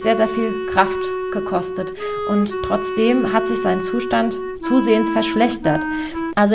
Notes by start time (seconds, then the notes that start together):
0.00 F#4
1.97 G#4
2.48 F#4
4.59 E4
5.59 D#4
6.11 E4